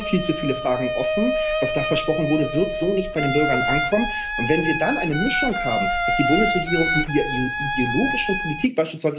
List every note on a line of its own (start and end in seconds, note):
0.00 3.15 D#5
3.15 3.91 F5
3.91 5.10 G#5
5.12 5.51 F#5
5.51 6.66 F5
6.66 7.05 F#5
7.08 8.66 G#5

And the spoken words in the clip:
Viel zu viele Fragen offen. Was da versprochen wurde, wird so nicht bei den Bürgern ankommen. Und wenn wir dann eine Mischung haben, dass die Bundesregierung in ihrer ideologischen Politik beispielsweise